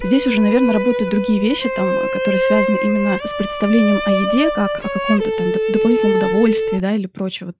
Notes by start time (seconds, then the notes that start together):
0.00 B4
1.59 C5
3.19 D5
4.81 C#5
5.18 A4